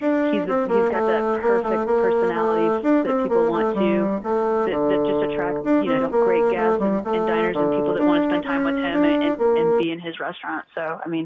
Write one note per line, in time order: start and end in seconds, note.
0.00 0.47 D4
0.48 0.68 C4
0.68 0.91 A#3
0.92 1.39 A3
1.42 1.63 A#3
1.63 1.85 A3
1.85 2.32 A#3
2.33 2.80 A3
2.82 3.05 D4
3.05 3.28 C4
3.28 3.51 A#3
3.51 3.74 A3
3.74 4.21 G3
4.23 4.69 A3
4.69 5.63 D3
5.64 5.85 D4
5.85 6.08 C4
6.11 6.55 A#3
6.55 6.78 A3
6.78 7.02 G3
7.04 7.50 A3
7.53 7.96 D3
7.96 8.43 D4
8.43 8.90 C#4
8.91 9.37 D4
9.37 9.83 A#3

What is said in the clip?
he's a, he's got that perfect personality that people want to that that just attract you know great guests and, and diners and people that want to spend time with him and, and and be in his restaurant so i mean